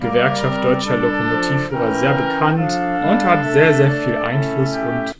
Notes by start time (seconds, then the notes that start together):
0.00 G3 A#3 A#4 D5
0.44 C4
0.85 D4 A4
1.29 F3
1.69 E3 C#4 A#4 G5
2.55 F3 D4 A4 F5
3.01 G3
3.43 A3 E5
3.87 D5
4.28 A2 C#4 E5
4.72 G4